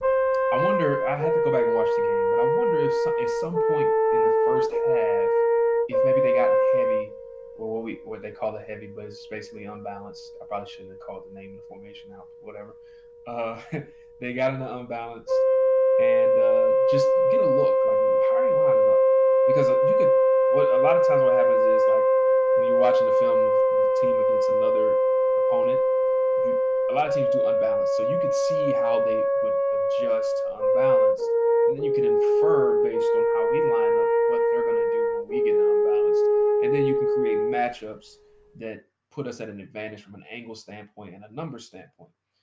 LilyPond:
\new Staff \with { instrumentName = "horn" } { \time 4/4 \tempo 4 = 51 c''4 ais'2 a'4 | ais'4 c''4 ais'2~ | ais'1~ | ais'4 c''2.~ |
c''1~ | c''2. cis''4~ | cis''2 c''8 ais'8 gis'4 | ais'2 gis'2 | }